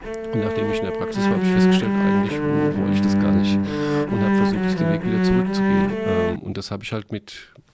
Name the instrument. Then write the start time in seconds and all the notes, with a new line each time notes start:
cello
0.04 A3
1.14 G3
1.35 F#3
1.82 G3
2.29 D3
2.74 G2
3.65 D3
4.08 G3
4.55 F#3
4.76 E3
5.02 F#3
5.45 G3
5.89 A3